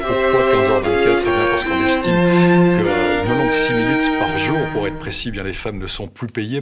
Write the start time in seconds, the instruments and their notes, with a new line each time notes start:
0.00 cello C4, viola G4, violin C5 E5
0.83 cello C#4, viola F4, violin G#4 F5
1.22 cello A#3, violin C#5 G5
1.64 cello C4, viola E4, violin C5
2.02 cello F3, viola F4, violin A5
2.82 cello D4, violin A#4 F5
3.22 viola D#4, cello D#4, violin G5
4.27 cello D#3